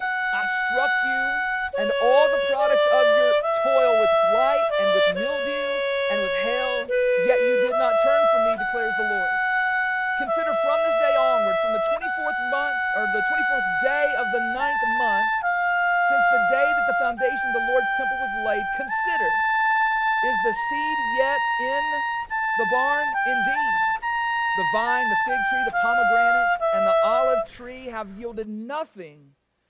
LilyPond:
\new Staff \with { instrumentName = "clarinet" } { \time 4/4 \tempo 4 = 70 fis''2 cis''4 d''4 | e''4. d''8 cis''2 | b'4 e''4 fis''2 | e''2 fis''2~ |
fis''4 a''4 f''2 | g''2 a''2 | ais''2 a''4 g''8 a''8 | ais''4 a''8 g''8 f''4 e''4 | }